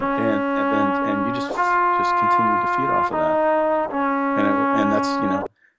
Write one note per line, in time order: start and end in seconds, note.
0.00 1.54 C#4
1.56 3.11 F4
3.11 3.89 D#4
3.90 5.45 C#4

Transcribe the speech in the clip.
and and then and you just just continued to feed off of that, and it, and that's you know